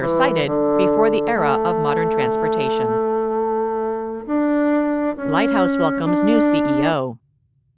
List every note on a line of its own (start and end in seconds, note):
0.00 0.45 E3
0.46 1.34 D3
1.34 4.25 A3
4.26 5.15 D4
5.16 6.03 C#4
6.03 6.93 D4